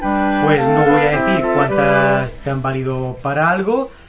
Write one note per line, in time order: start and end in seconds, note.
0.00 0.57 G3
0.00 0.56 D4
0.00 0.56 B4
0.00 0.56 G5
0.56 0.85 A3
0.56 0.81 C4
0.56 1.11 A4
0.56 1.12 F5
0.81 1.10 B3
0.81 1.09 D4
1.10 1.66 C4
1.10 1.39 E4
1.10 1.39 G4
1.10 1.67 E5
1.39 1.65 F4
1.39 1.69 A4
1.65 2.24 G3
1.65 2.20 G4
1.65 2.25 B4
1.65 2.23 D5